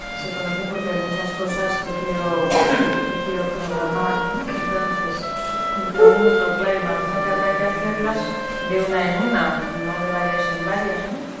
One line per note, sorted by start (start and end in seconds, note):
0.00 0.74 F5
0.74 1.47 D#5
1.47 1.85 D5
1.85 3.69 C5
3.69 4.43 A#4
4.46 5.20 D5
5.21 5.93 E5
5.93 6.66 F5
6.66 8.13 D5
8.13 8.88 C5
8.88 9.61 F5
9.61 11.09 D5